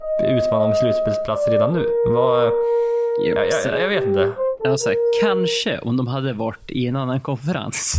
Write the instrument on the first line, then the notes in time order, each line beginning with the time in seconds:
horn
0.00 D#5
1.32 D5
1.72 A#4
3.68 G#4
3.91 G4
4.36 C5
4.60 A4
4.80 A#4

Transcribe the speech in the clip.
utmana om slutspelsplats redan nu? Vad... Jag, jag, jag vet inte. Ja, så här, kanske om de hade varit i en annan konferens.